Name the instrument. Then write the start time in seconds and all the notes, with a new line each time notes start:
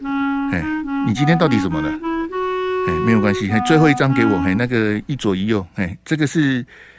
clarinet
0.00 C#4
0.57 D#4
0.83 C#4
1.13 B3
1.41 C#4
1.67 D#4
2.00 E4
2.29 F#4
3.45 B3
4.04 C#4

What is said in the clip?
哎，你今天到底怎么了？哎，没有关系，最后一张给我，嘿，那个一左一右，哎，这个是